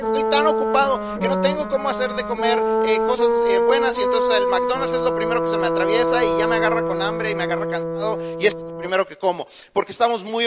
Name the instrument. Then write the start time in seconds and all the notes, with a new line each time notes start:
bassoon
0.00 A3
0.80 G#3
1.18 F#3
1.58 G#3
2.36 A3
3.16 A#3
3.94 B3
4.73 E3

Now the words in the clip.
estoy tan ocupado que no tengo cómo hacer de comer eh, cosas eh, buenas y entonces el McDonald's es lo primero que se me atraviesa y ya me agarra con hambre y me agarra cansado y eso es lo primero que como, porque estamos muy